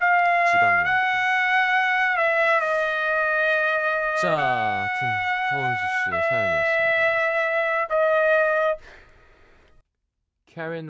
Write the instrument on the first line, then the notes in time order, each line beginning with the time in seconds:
trumpet
0.00 F5
0.85 F#5
2.17 E5
2.60 D#5
4.37 F#5
6.11 E5
7.89 D#5